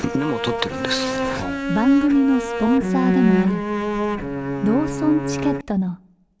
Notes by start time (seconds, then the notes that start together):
0.00 A#3
0.69 C4
1.39 C#4
2.11 A#3
2.81 F#3
3.47 G#3
4.20 C#3